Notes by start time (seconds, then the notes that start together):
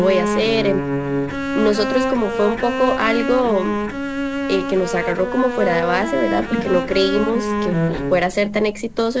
0.00 G#3
0.44 C#3
1.30 C#4
1.73 C4
2.15 A#3
2.60 C4
3.01 C#4
3.47 G#3
3.90 C#4
4.75 A#3
5.15 B3
6.01 E4
6.45 A#3
6.65 C4
6.91 C#4
7.33 G#3
7.72 E3
7.96 C#3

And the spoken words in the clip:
voy a hacer. Nosotros como fue un poco algo eh, que nos agarró como fuera de base, ¿verdad? Porque no creímos que fuera a ser tan exitoso.